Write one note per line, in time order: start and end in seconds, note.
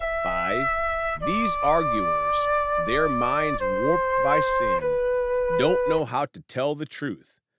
0.00 1.20 E5
1.20 3.59 D5
3.59 4.79 C5
4.80 6.00 B4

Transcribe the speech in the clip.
5. These arguers, their minds warped by sin, don't know how to tell the truth.